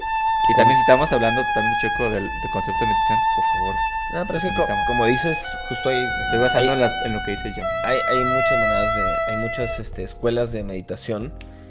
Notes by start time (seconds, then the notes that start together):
0.00 A5
1.06 G#5
2.17 A5
4.33 G#5
5.43 F#5
7.61 E5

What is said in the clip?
Y también si estamos hablando totalmente choco del, del concepto de meditación, por favor, No, pero es que co- invitamos. como dices, justo ahí... me estoy basando hay- en, las- en lo que dice Junkin. Hay, hay muchas maneras de. Hay muchas este, escuelas de meditación.